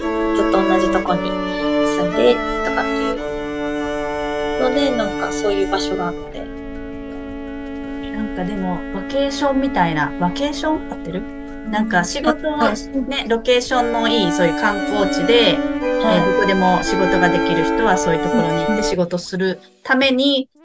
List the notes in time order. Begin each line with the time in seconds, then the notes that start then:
0.00 A3 E4 A4 C#5
0.53 G3
1.05 F#3 D4 D5
1.57 D3
2.10 A3 E5
2.64 C#4
3.14 D3 D4 F#5
6.31 A3 C#4 E5
13.69 D4 F#5
14.75 C#4
15.79 B3 B4 G5
16.84 C#4 E4 A4
17.91 D4 F#5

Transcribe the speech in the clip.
ずっと同じとこに住んでとかっていうのでなんかそういう場所があって。なんかでもワケーションみたいなワケーション合ってる？なんか仕事ね、ロケーションのいいそういう観光地で、はい、えー、どこでも仕事ができる人はそういうところに行って仕事するために、